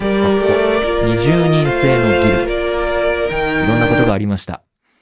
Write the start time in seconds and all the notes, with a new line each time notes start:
0.00 G3 G4 A#4 D5
0.40 A3
0.83 A#3 F4
1.24 D#5
1.64 A3 C5 F5
2.45 A#3 A#4 D5
3.29 D#3 D#4 G5
3.70 D4